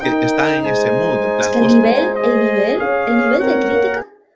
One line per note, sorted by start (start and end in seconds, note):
0.00 2.18 D#4
0.00 0.62 D#4
0.00 0.62 A#4
0.00 0.62 G5
0.62 2.79 G#3
0.62 2.77 C5
0.62 2.15 G#5
2.15 3.40 G#4
2.15 2.77 D#5
2.77 3.40 C#4
2.77 4.00 C#5
2.77 3.39 F5
3.39 3.71 C4
3.39 4.02 A#4
3.39 4.01 F#5
3.73 4.02 A#3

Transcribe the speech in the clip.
que están en ese mood, en Es plan, que el nivel, el nivel, el nivel de crítica